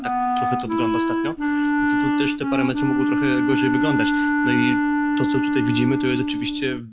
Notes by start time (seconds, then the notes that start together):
0.00 B3
0.65 E4
1.37 D4
2.38 C#4
2.71 D4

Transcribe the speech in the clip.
tak trochę to wygląda ostatnio, to tu też te parametry mogą trochę gorzej wyglądać. No i to, co tutaj widzimy, to jest oczywiście w